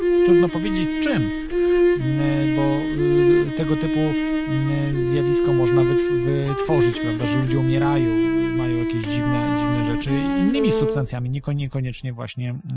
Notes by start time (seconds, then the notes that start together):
0.00 F4
0.48 D#4
1.51 F4
1.99 D#4
2.97 F4
3.46 D#4
4.93 F4
6.47 G4
6.68 F4
6.94 D#4
7.20 D4
7.46 E4
9.05 D4
10.07 C#4
10.54 A3